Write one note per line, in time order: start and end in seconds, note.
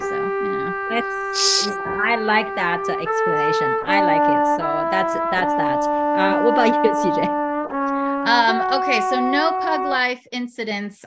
0.00 3.05 G4
3.05 3.82 A4
3.86 4.60 D4
4.60 5.37 E4
5.38 7.69 D4
7.70 8.47 C#4
8.47 10.00 F#4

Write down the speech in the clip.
So, you know. That's yeah, I like that explanation. I like it. So that's that's that. Uh, what about you, CJ? Um, okay, so no pug life incidents.